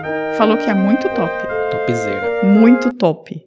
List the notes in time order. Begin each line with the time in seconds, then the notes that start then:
0.00 D#4 A#4 D#5 G5
0.39 D4
0.73 C4 C5
1.11 A#3
1.48 A3 F5
2.21 A#3 A#4 D5
2.55 G#4 C5